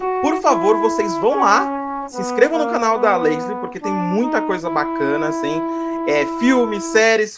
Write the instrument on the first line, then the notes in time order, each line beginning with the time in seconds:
saxophone
0.00 F#4
0.44 E4
1.25 C#4
2.11 B3
2.50 A#3
2.91 B3
3.79 D4
4.19 D#4
4.60 E4